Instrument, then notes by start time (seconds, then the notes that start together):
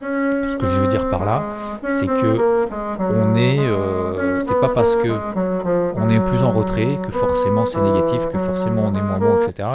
bassoon
0.01 C#4
0.60 C4
1.18 G#3
1.82 C#4
2.06 C4
2.36 A#3
2.70 G#3
2.97 F#3
3.55 G#3
4.15 C#4
4.46 B3
4.76 A#3
5.08 G#3
5.34 F#3
5.63 F3
5.96 F#3
7.11 B3
7.72 E3
8.32 F#3
8.92 G#3
9.19 A#3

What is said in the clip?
ce que je veux dire par là, c'est que on est, euh, c'est pas parce que on est plus en retrait que forcément c'est négatif, que forcément on est moins bon, etc.